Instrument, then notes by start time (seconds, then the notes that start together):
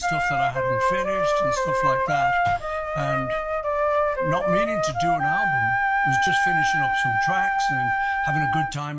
flute
0.01 F5
0.54 C5
1.04 D5
1.55 C5
2.07 F5
2.59 D#5
3.63 D5
4.15 C5
4.40 D5
4.65 D#5
4.94 F5
5.17 G5